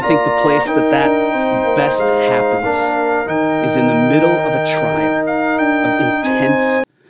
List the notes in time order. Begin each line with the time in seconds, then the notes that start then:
0.00 A#3 F4 D5 A#5
0.64 D#4 A#4 G5
1.02 D4
1.32 C4 C5
1.63 A#3
1.97 G#3 F5
2.61 A#3 D4 A#4
3.25 D#3 D#4 G5
4.93 D#4
5.26 F5
5.57 D4 G5
6.22 C4 C5 G#5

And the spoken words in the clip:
think the place that that best happens is in the middle of a trial of intense